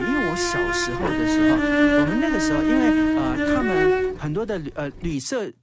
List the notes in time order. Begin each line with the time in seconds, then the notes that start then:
0.00 F4
1.08 D#4
1.57 D4
2.07 D#4
3.35 D4
3.60 F#4